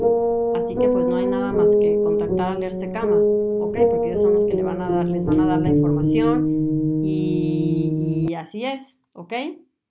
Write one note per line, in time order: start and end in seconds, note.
0.00 0.75 A#3
0.76 1.51 B3
1.52 2.27 G#3
2.28 3.00 F#3
3.00 3.75 G#3
3.76 4.13 A#3
4.13 4.49 G#3
4.49 4.87 F#3
4.88 5.25 F3
5.26 5.64 D#3
5.66 6.00 D3
6.00 8.25 D#3